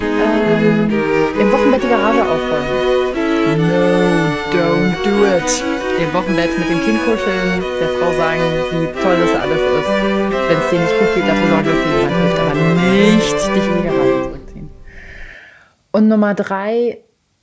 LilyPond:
<<
  \new Staff \with { instrumentName = "violin" } { \time 4/4 \tempo 4 = 134 gis'2 ais'4 b'4 | cis''4 dis''2 e''4 | fis''1~ | fis''2 gis''2 |
fis''4 dis''2. | e''4 d''2 e''4 | f''2 e''4 d''4 | e''8 f''8 d''2 c''4 | }
  \new Staff \with { instrumentName = "violin" } { \time 4/4 dis'4 gis'4 g'4 gis'4 | fis'2 b'4 a'4~ | a'2. fis'4 | b'2. cis''4~ |
cis''4 b'2. | g'8 a'8 b'2 c''4~ | c''4 b'4 g'8 a'8 b'4 | c''2 b'4 g'4 | }
  \new Staff \with { instrumentName = "viola" } { \time 4/4 b2 dis'2 | cis'4 b4 fis'4 e'4 | d'2. fis'8 cis'8 | dis'8 e'8 fis'8 dis'8 e'2 |
fis'1 | e'4 fis'4 g'2 | a'4 d'4 e'8 f'8 g'4~ | g'4 a'4 g'8 f'8 e'4 | }
  \new Staff \with { instrumentName = "cello" } { \time 4/4 gis4 e4 dis4 gis4 | ais4 b2 cis'4 | d'2 d4 ais4 | b8 cis'8 dis'8 b8 e'8 dis'8 cis'8 b8 |
ais4 b2. | c'4 b4 g4 c'8 b8 | a4 g4 c'4 f8 e8 | d8 c8 f8 d8 g4 c4 | }
>>